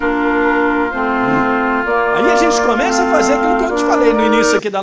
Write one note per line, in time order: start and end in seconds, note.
0.00 0.93 A#3
0.00 0.90 D4
0.00 4.14 F4
0.00 0.91 A#4
0.91 1.85 A3
0.91 1.85 C4
0.91 1.83 C5
1.85 2.77 A#3
1.85 2.79 A#3
1.85 2.76 D5
2.76 3.68 A3
2.76 3.71 C4
2.76 3.68 F5
3.68 4.59 A#3
3.68 4.16 D4
3.68 4.59 D5
4.15 4.59 D#4
4.15 4.59 A#4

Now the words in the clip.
Hum. Aí a gente começa a fazer aquilo que eu te falei no início aqui da